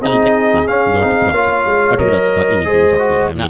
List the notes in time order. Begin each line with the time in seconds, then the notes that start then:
0.00 C4 D#4 G#4 D#5
0.67 C#4 F5
1.00 C4 D#4
1.31 A#3 F4 C#5
1.65 G#3
1.97 F#3 A#4 D#5
2.64 G#3 G#4 C5
2.98 F#4